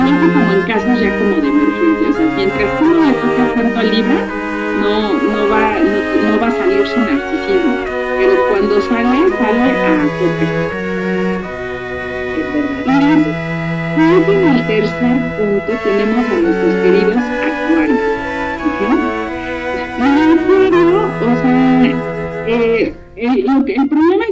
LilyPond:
<<
  \new Staff \with { instrumentName = "trumpet" } { \time 4/4 \tempo 4 = 84 c''4 dis''4 c''4 f''4 | dis''2 b'4 cis''4 | dis''4 e''4 fis''4 dis''4 | cis''4 dis''4 cis''2 |
dis''2 e''2~ | e''2. fis''4 | gis''4 a''4 gis''8 fis''4.~ | fis''4 e''2. | }
  \new Staff \with { instrumentName = "viola" } { \time 4/4 gis'4 ais'4 gis'2 | g'4 ais'4 gis'4. g'8 | gis'2 fis'2~ | fis'4 b'2 ais'4 |
b'1~ | b'2 cis''8 b'8 a'4 | b'4 a'8 b'8 cis''4 b'4~ | b'8 fis'8 gis'2. | }
  \new Staff \with { instrumentName = "cello" } { \time 4/4 f'4 dis'2 cis'8 c'8 | ais4 dis'2 cis'4 | dis'4 cis'2 b4 | cis'4 b4 gis'4 fis'4~ |
fis'2 gis'2~ | gis'2 a'4 cis'4 | d'4 e'2. | dis'4 b2. | }
  \new Staff \with { instrumentName = "cello" } { \time 4/4 f4 g4 gis4 cis4 | dis4 g4 gis4 ais4 | c'4 cis'4 ais4 b4 | ais4 gis8 fis8 e4 fis4 |
b,2 e2~ | e2 a8 gis8 fis4 | b4 cis'4 b8 a8 b4 | b,4 e2. | }
>>